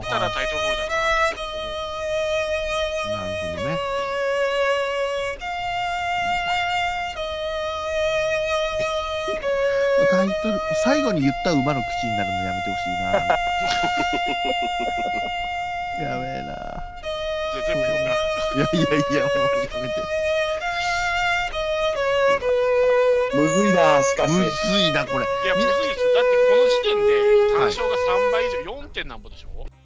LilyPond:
\new Staff \with { instrumentName = "violin" } { \time 4/4 \tempo 4 = 67 dis''4 e''8 dis''2~ dis''8 | cis''2 f''2 | dis''2~ dis''8 cis''4 dis''8~ | dis''8 f''2.~ f''8~ |
f''2. dis''4~ | dis''4 cis''4 dis''4 f''4 | dis''8 cis''8 b'4 cis''4 dis''4 | cis''4 b'4 gis'4 b'4 | }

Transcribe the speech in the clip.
だったらはタイトルホルダーかなと思うんですよ。いなるほどね。いやーもうタイトル、最後に言った馬の口になるのやめてほしいな。なんかやべえな。じゃあ全部言おうか。いやいやいや、もうやめて。うわ、むずいな、しかむし。ずいな、これ。いや、みんなむずいですよ。だってこの時点で単勝が3倍以上、4. 点なんぼでしょ？